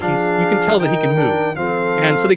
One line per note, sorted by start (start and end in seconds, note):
0.00 0.76 F3
0.00 0.79 D4
0.00 0.78 G#4
0.00 0.79 F5
0.76 1.54 D#3
0.76 1.16 D#4
0.76 1.57 A#4
0.76 1.55 G5
1.16 1.55 D4
1.55 2.30 F3
1.55 2.30 C4
1.55 2.30 A4
1.55 2.30 F5